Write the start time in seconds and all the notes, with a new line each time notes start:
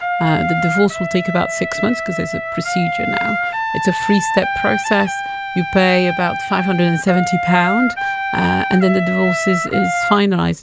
0.00 F5
0.89 E5
2.65 F5
3.52 A5
4.41 G5
4.84 A5
5.06 G5
7.07 F5
7.96 G5
8.80 E5
9.71 F5